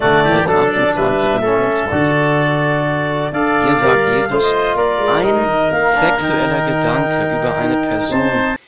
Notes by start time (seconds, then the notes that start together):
0.00 D3 A3 F#4 D5
0.23 E3 G4
0.46 F#3 D4 A4
0.70 D5
0.95 G3 B4 E5
1.39 A3 C#4 A4
1.90 D3 F#4 D5
3.32 D4 A4 D5 F5
3.81 G3 A#4
4.29 A3 F4 C5
4.41 D#5
4.75 A#3 A#4 D5
4.98 G#3
5.22 G3 D#4 D#5
5.45 D#3
5.71 A#3 F5
5.95 D4
6.18 D#3 D#4 G5
7.60 D#4
8.10 C4 C5 A5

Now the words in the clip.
Verse 28 und 29. Hier sagt Jesus, ein sexueller Gedanke über eine Person,